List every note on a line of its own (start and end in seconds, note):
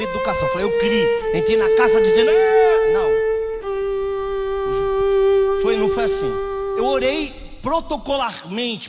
0.00 0.60 C5
0.61 1.20 A#4
1.20 3.60 A4
3.62 7.22 G4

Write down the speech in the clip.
educação. Falei, eu criei. Entrei na casa dizendo, não. Foi, não foi assim. Eu orei protocolarmente,